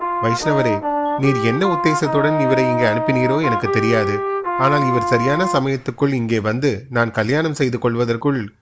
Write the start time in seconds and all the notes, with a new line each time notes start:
0.00 F4
0.41 D#4
0.81 D4
1.22 G4
1.62 F4
2.03 D#4
3.42 F4
3.64 G4
4.44 F4